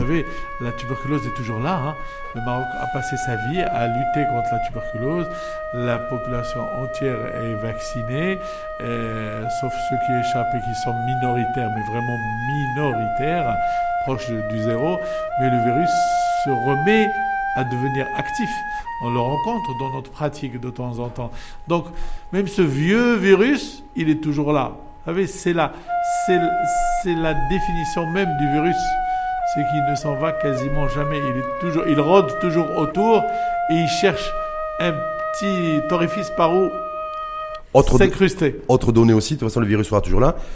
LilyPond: \new Staff \with { instrumentName = "flute" } { \time 4/4 \tempo 4 = 51 cis''2 fis''4 f''4 | dis''1 | f''4 fis''4 gis''4 f''4 | dis''4 f''4 g''4 gis''4 |
ais''4 gis''2.~ | gis''2 f''4 gis''4 | fis''4 f''8 dis''8 cis''4 dis''4 | f''4 dis''2. | }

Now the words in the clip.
savez, la tuberculose est toujours là. Hein. Le Maroc a passé sa vie à lutter contre la tuberculose. La population entière est vaccinée, euh, sauf ceux qui échappent et qui sont minoritaires, mais vraiment minoritaires, proches du zéro. Mais le virus se remet à devenir actif. On le rencontre dans notre pratique de temps en temps. Donc, même ce vieux virus, il est toujours là. Vous savez, c'est la, c'est, la définition même du virus. C'est qu'il ne s'en va quasiment jamais. Il, est toujours, il rôde toujours autour et il cherche un petit orifice par où s'incruster. autre donnée aussi, de toute façon, le virus sera toujours là.